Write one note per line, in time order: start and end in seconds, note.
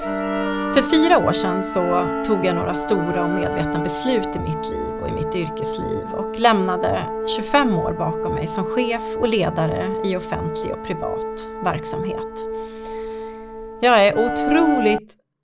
0.00 0.87 G3
0.00 1.75 D4
0.00 0.89 A#4
0.00 0.44 E5
0.44 0.88 D5
0.87 2.64 A3
0.87 14.98 A4
0.87 2.65 E5
1.75 2.64 C#4
2.66 4.42 D3
2.66 4.42 D4
2.66 4.40 F#5
4.40 14.10 A3
4.40 14.12 C#4
4.40 14.11 E5
14.10 14.98 D3
14.10 14.98 D4
14.10 14.98 F#5